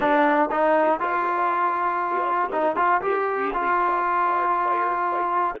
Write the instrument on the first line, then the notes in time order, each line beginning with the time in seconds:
trombone
0.00 D4
0.51 D#4
0.99 F4
2.51 D#4
2.75 F4
3.01 G4
3.53 F4